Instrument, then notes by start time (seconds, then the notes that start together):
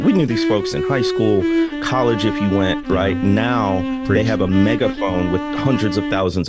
viola
0.00 D4
0.30 E4
0.57 F#4
1.40 E4
1.70 D4
2.83 C4
4.51 D4
4.81 C4
4.96 D4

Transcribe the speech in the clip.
We knew these folks in high school, college, if you went right now, Preach. they have a megaphone with hundreds of thousands